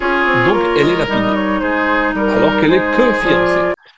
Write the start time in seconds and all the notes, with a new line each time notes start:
0.00 C#4 F4 G#4 C#5
0.25 C4
0.52 A#3 A#4
0.80 G#3
1.07 G3 D#4 D#5
1.34 C#5
1.59 G#3 G#4 C5
2.14 G3 A#4
2.66 G#3 G#4 C5
3.21 F3 F4 D5